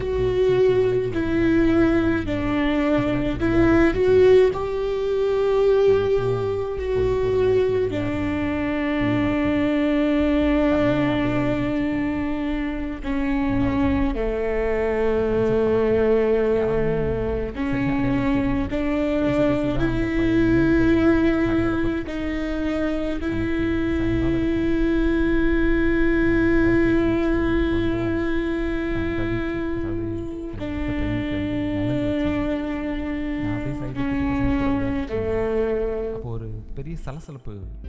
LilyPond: \new Staff \with { instrumentName = "viola" } { \time 4/4 \tempo 4 = 53 fis'4 e'4 d'4 e'8 fis'8 | g'2 fis'4 d'4~ | d'2.~ d'8 cis'8~ | cis'8 a2. cis'8~ |
cis'8 d'4 e'2 dis'8~ | dis'8 e'2.~ e'8~ | e'2. d'4~ | d'2 cis'4 a4 | }